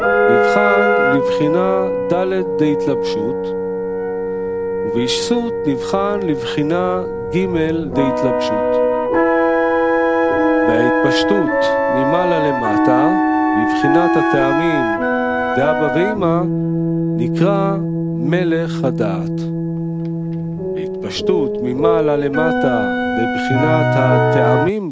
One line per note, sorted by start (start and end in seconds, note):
0.00 1.17 G#3
0.00 1.16 G#4
0.00 2.35 B4
0.00 1.18 F5
1.16 7.91 F#3
1.16 7.92 C#4
1.16 9.12 F#5
2.36 7.94 A#4
7.91 9.09 B3
7.91 9.09 D#4
7.91 11.47 B4
9.12 10.29 E4
9.12 12.63 E4
9.12 11.46 G#5
10.31 11.47 D#4
11.46 12.65 C#4
11.46 12.64 C#5
11.46 13.80 A5
12.63 13.82 D#4
12.63 14.39 F#4
12.63 24.08 B4
13.80 14.97 E4
13.80 14.98 G#5
14.41 15.59 E4
14.97 16.15 B3
14.97 16.16 F#5
15.59 16.17 D#4
16.16 20.56 E3
16.16 23.53 E4
16.16 22.33 G#5
20.56 21.15 F#3
21.17 21.76 G#3
21.78 22.33 A3
22.33 23.50 B3
22.33 24.68 F#5
23.50 24.68 B2
23.50 24.69 D#4
24.08 24.67 A4